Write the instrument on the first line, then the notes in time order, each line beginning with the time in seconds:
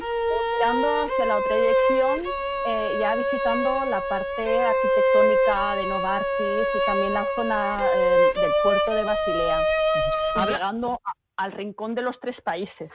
violin
0.00 A#4
1.08 C5
2.24 C#5
4.45 C5
5.55 C#5
7.79 C5
8.34 D5
8.89 D#5